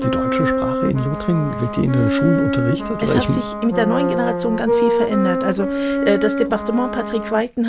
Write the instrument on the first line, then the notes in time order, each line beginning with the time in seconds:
bassoon
0.00 C4
0.93 G#3
1.85 C#4
2.78 G#3
3.69 F3
4.65 A#3
5.09 C4
5.56 C#4
6.49 G#3